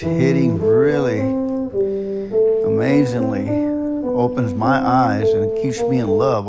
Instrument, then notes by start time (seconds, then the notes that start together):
tuba
0.02 E3
0.60 A3
0.88 B3
1.16 C4
1.72 G3
2.31 A3
2.87 B3
3.17 C4
3.46 D4
4.03 B3
4.63 C4
5.19 A3
5.77 A#3
6.06 A3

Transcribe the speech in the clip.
hitting really amazingly, opens my eyes and keeps me in love